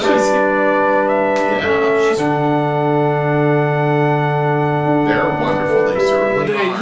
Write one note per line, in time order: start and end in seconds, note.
0.00 1.62 G3
0.00 1.63 D4
0.00 1.63 B4
0.00 1.08 D5
1.08 2.16 E5
1.62 2.16 A3
1.62 2.17 C#4
1.62 5.42 A4
2.16 4.85 D3
2.16 5.96 D4
2.16 5.94 F#5
4.85 5.12 D4
5.12 5.40 C#4
5.41 5.68 B3
5.41 6.48 B4
5.68 5.95 A3
5.94 6.48 G3
5.94 6.48 E4
5.94 6.48 E5